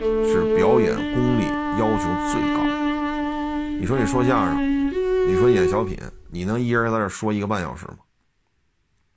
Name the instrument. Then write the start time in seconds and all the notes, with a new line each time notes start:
viola
0.00 A3
0.96 D4
3.94 C#4
4.92 F#4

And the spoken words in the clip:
是表演功力要求最高的。你说你说相声，你说演小品，你能一人在这说一个半小时吗？